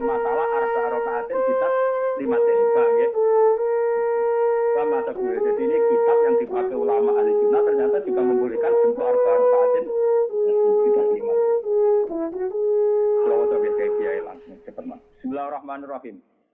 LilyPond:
\new Staff \with { instrumentName = "horn" } { \time 4/4 \tempo 4 = 134 ais'2. c''4~ | c''4 ais'2 a'4 | ais'2.~ ais'8 fis'8 | gis'8 ais'2 fis'8 gis'4~ |
gis'2 fis'4 ais'4 | b'2 ais'4 gis'4~ | gis'4 ais'4 gis'4 e'8 fis'8 | gis'1 | }